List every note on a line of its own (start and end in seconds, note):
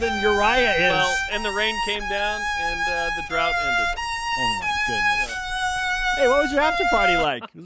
0.00 1.30 G5
1.30 1.96 A#5
1.99 3.29 G#5
3.29 3.95 F5
3.96 4.61 A#5
4.61 5.27 G#5
5.28 6.60 F#5
6.61 7.25 F5